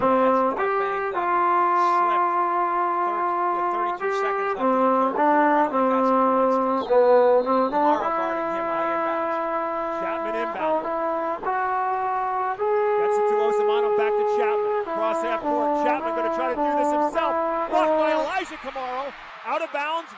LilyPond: \new Staff \with { instrumentName = "trombone" } { \time 4/4 \tempo 4 = 105 c'4 g'4 f'2~ | f'2. g'4 | c'4 d'4 c'2 | b4 c'8 d'8 e'2~ |
e'2~ e'8 dis'8 e'4 | fis'2 gis'2~ | gis'2 e'4 d'4 | e'4 d'4 e'4 dis'4 | }